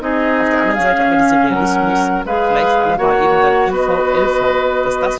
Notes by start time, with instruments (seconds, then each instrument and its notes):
0.00 bassoon C4, clarinet D#4, oboe G#4, flute D#5
0.74 bassoon C#4, clarinet C#4, flute F5
1.49 bassoon F#3, oboe A#4, flute F#5
2.24 bassoon G#3, clarinet G#4, oboe B4, flute F5
2.96 bassoon A#3, clarinet F#4, oboe C#5, flute F#5
3.69 bassoon B3, oboe B4
3.76 flute D#5